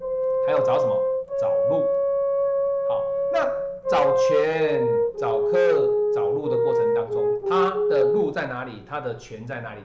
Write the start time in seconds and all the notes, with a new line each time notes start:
0.00 C5
1.27 C#5
3.83 C5
4.49 A#4
5.14 G#4
6.43 A#4
7.07 G#4
7.42 G4
7.71 G#4